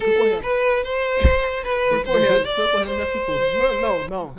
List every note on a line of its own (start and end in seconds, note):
0.00 0.41 A4
0.42 0.83 B4
0.83 1.63 C5
1.63 2.04 B4
2.05 2.44 C5
2.44 2.85 D5
2.86 4.08 C5